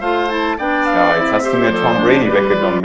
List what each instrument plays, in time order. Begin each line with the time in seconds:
0.00 bassoon A3, clarinet F4, oboe C5, flute F5
0.29 clarinet E4, flute A5
0.57 bassoon B3, clarinet D4, oboe D5, flute G5
0.85 flute F5
1.13 bassoon C4, clarinet E4, flute E5
1.41 clarinet G4, oboe C5
1.69 bassoon F3, clarinet A4, flute D5
1.94 clarinet D4
2.24 bassoon G3, clarinet G4, oboe B4
2.57 clarinet F4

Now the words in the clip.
Tja, jetzt hast du mir Tom Brady weggenommen.